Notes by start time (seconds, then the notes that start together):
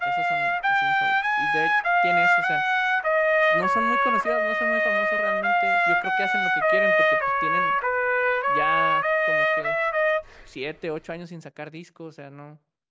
0.00 F5
0.62 G5
1.23 G#5
1.84 F5
2.42 F#5
3.03 D#5
3.62 C#5
4.24 D#5
5.42 F5
6.03 F#5
6.61 D#5
7.20 C#5
7.82 B4
8.42 C#5
9.02 D#5
9.63 E5
9.92 D#5